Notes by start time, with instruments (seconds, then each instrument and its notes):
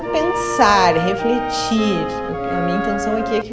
0.00 bassoon A#3, clarinet F4, oboe D5, flute A#5
0.59 clarinet A#4, flute F5
1.17 bassoon D#4, oboe D#5, flute G5
1.73 bassoon C4, clarinet G#4, flute G#5
2.32 bassoon C#4, oboe C#5, flute F5
3.17 oboe C5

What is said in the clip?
pensar, refletir. Eu, a minha intenção aqui é que